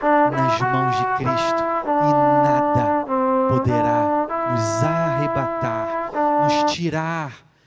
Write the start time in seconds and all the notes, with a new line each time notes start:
0.01 D4
0.32 E4
0.60 F#4
1.25 E4
1.85 D4
3.06 C4
3.67 D4
4.29 E4
6.14 D4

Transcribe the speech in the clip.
nas mãos de Cristo e nada poderá nos arrebatar, nos tirar